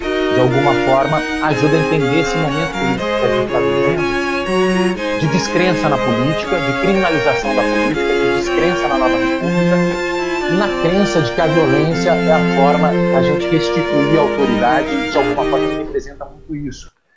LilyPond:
<<
  \new Staff \with { instrumentName = "violin" } { \time 4/4 \tempo 4 = 121 dis''4 f''4 fis''4 gis''4 | f''4 fis''8 f''8 dis''4 cis''4 | gis''4 ais''4 gis''2 | dis''4 f''4 g''4 gis''4 |
f''4 g''2 a''4~ | a''2 g''2 | f''2 c''4 d''4~ | d''4 dis''4 f''4 dis''4 | }
  \new Staff \with { instrumentName = "violin" } { \time 4/4 ais'2. gis'4~ | gis'4 cis''8 ais'8 c''4 gis'4 | cis''2 c''8 ais'8 c''4~ | c''4 cis''2 c''4 |
gis'4 cis''4 c''2~ | c''4 d''2 c''8 g'8 | a'2. ais'4~ | ais'2~ ais'8 gis'8 g'4 | }
  \new Staff \with { instrumentName = "viola" } { \time 4/4 fis'4 f'4 dis'2 | cis'2 gis'8 fis'8 f'4~ | f'4 fis'8 f'8 dis'8 cis'8 dis'4 | gis'2 ais'4 dis'4 |
f'2 e'4 f'4~ | f'2. e'4 | c'2 f'2~ | f'4 dis'4. d'8 dis'4 | }
  \new Staff \with { instrumentName = "cello" } { \time 4/4 dis'4 d'4 dis'4 c'4 | cis'8 c'8 ais8 fis8 gis4 cis4 | cis'4 fis4 gis2~ | gis4 cis'4 ais4 gis4 |
cis'4 c'8 ais8 c'4 f4 | f'8 e'8 d'8 c'8 ais4 c'4 | f2. ais4 | gis4 g8 dis8 ais8 ais,8 dis4 | }
>>